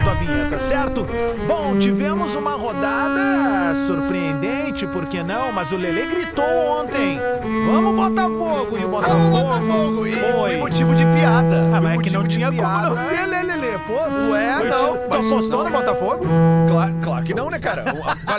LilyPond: \new Staff \with { instrumentName = "double bass" } { \time 4/4 \tempo 4 = 111 dis'8 d'8 c'4 ais8 gis8 g4 | gis4 cis'2.~ | cis'4.~ cis'16 dis'4 e'4 b16~ | b8. cis'8 b8 a2 gis16~ |
gis16 fis8 e4 a4 b4 e16~ | e1 | e'4 dis'4 cis'4 b4 | a4 b4 e2 | }